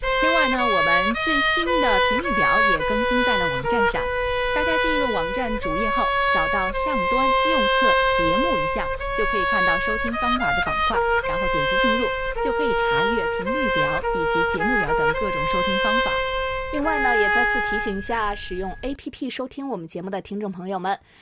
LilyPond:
\new Staff \with { instrumentName = "oboe" } { \time 4/4 \tempo 4 = 107 c''4 cis''4 dis''4 b'4 | cis''4 b'4. ais'8 b'4~ | b'2 cis''2 | c''1 |
cis''2 dis''8 f''8 dis''8 ais'8 | c''2 ais'2 | c''4 ais'4 gis'8 ais'8 c''4~ | c''2 gis'2 | }